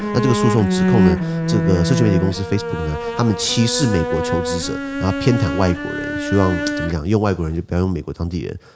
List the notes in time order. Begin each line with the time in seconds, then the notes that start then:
0.00 G#3
0.59 F#3
1.19 E3
2.32 A#3
3.47 B3
4.61 C#4
5.75 D4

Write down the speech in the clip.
那这个诉讼指控呢，这个社群媒体公司 Facebook 呢，他们歧视美国求职者，然后偏袒外国人，希望怎么讲，用外国人就不要用美国当地人。